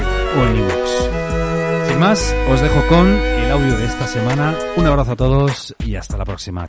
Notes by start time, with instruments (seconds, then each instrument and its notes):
0.00 cello A#3, viola F#4, violin C#5 F#5
0.25 violin E5
0.54 cello B3, violin B4 D#5
1.09 cello E3, viola G#4, violin E5
2.20 cello B3, viola D#4, violin F#5
4.39 viola G#4, violin D#5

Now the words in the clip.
o en eBooks. Sin más, os dejo con el audio de esta semana. Un abrazo a todos y hasta la próxima.